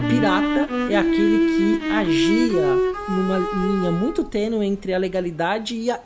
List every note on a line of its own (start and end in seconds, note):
0.00 0.68 D4
0.68 0.90 B3
0.90 1.80 E4
1.80 2.03 D#4
2.05 2.49 E4
2.49 2.93 F#4
2.93 4.29 G#4